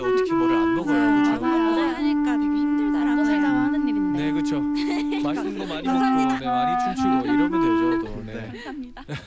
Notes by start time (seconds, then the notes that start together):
0.00 F#4
0.26 E4
0.82 D4
1.40 E4
1.94 D4
5.82 C4
6.42 B3
6.94 C4
7.24 D4
7.48 E4